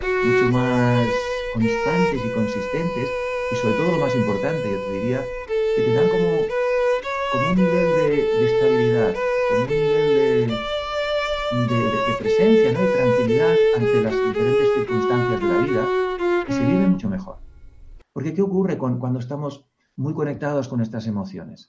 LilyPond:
\new Staff \with { instrumentName = "violin" } { \time 4/4 \tempo 4 = 113 fis'4 b'2 ais'4 | b'1~ | b'2~ b'16 a'4.~ a'16~ | a'16 b'4 cis''4 b'4 a'8.~ |
a'4~ a'16 b'4 a'4. d''16~ | d''2 cis''4 a'4 | b'4 a'4 gis'8 fis'8 gis'4 | fis'4 f'8 fis'4 f'8 cis'4 | }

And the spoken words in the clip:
mucho más constantes y consistentes y sobre todo lo más importante, yo te diría, que te dan como, como un nivel de, estabilidad, como un nivel de, de, presencia ¿no? y tranquilidad ante las diferentes circunstancias de la vida y se vive mucho mejor. Porque ¿qué ocurre cuando estamos muy conectados con estas emociones?